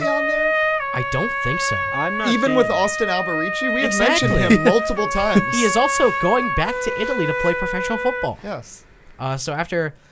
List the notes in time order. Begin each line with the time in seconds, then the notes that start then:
0.00 D#5
0.79 C#5
2.46 D#5
4.96 C#5
6.64 B4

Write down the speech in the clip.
Italy on there? I don't think so. I'm not Even with it. Austin Alberici, we have Exactly. mentioned him multiple times. He is also going back to Italy to play professional football. Yes. Uh, so after,